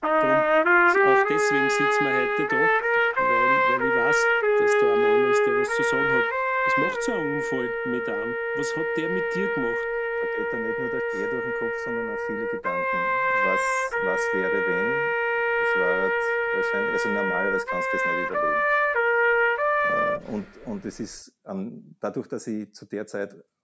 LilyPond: \new Staff \with { instrumentName = "trumpet" } { \time 4/4 \tempo 4 = 95 dis'4 f'8 g'8 gis'2 | a'8 ais'8 c''4 ais'4 gis'4~ | gis'4 ais'4 c''4 ais'4~ | ais'1~ |
ais'1 | c''2 ais'2~ | ais'1 | c''4 d''4 ais'4 d''4 | }